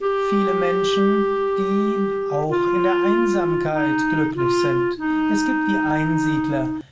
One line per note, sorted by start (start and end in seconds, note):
0.01 2.48 G4
2.49 3.71 F4
3.71 4.33 D#4
4.34 4.96 F4
4.96 6.81 D#4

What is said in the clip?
viele Menschen, die auch in der Einsamkeit glücklich sind. Es gibt die Einsiedler,